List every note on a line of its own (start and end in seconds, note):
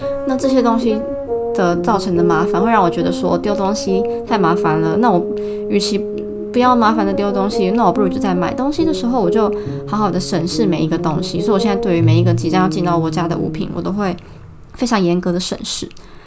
0.00 0.42 C#4
0.42 0.85 C4
0.88 1.27 C#4
1.27 1.70 A#3
1.71 1.91 F3
1.91 2.12 F#3
2.15 2.57 G#3
2.57 2.99 A#3
2.99 3.42 C4
3.44 3.87 C#4
3.87 4.27 A#3
4.27 6.63 G#3
6.63 6.84 C#4
6.84 7.05 D#4
7.09 7.28 C#4
7.28 7.49 B3
7.51 7.93 A#3
7.93 8.33 C4
8.33 8.76 C#4
8.79 9.20 F#3
9.20 9.63 G#3
9.65 10.49 C#3
10.49 10.91 D#3
10.91 11.13 F3
11.14 11.36 F#3
11.36 11.57 G#3
11.57 11.98 A#3
11.98 12.40 A#2
12.40 13.68 D#3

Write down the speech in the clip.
那这些东西的造成的麻烦，会让我觉得说丢东西太麻烦了。那我与其不要麻烦的丢东西，那我不如就在买东西的时候，我就好好的审视每一个东西。所以我现在对于每一个即将要进到我家的物品，我都会非常严格的审视。